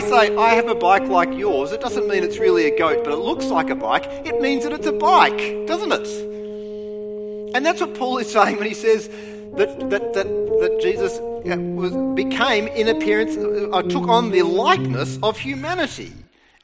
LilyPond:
\new Staff \with { instrumentName = "tuba" } { \time 4/4 \tempo 4 = 126 gis4 ais4 c'4 cis'4 | gis4 a4 ais4 c'4 | cis'4 ais4 gis2~ | gis1~ |
gis1 | cis'8 c'8 ais8 gis8 a4 ais4 | f4 c'4 cis'4 dis'4 | gis4 f4 g4 c4 | }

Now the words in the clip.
say I have a bike like yours, it doesn't mean it's really a goat, but it looks like a bike. It means that it's a bike, doesn't it? And that's what Paul is saying when he says that, that, that, that Jesus uh, was, became, in appearance, uh, took on the likeness of humanity.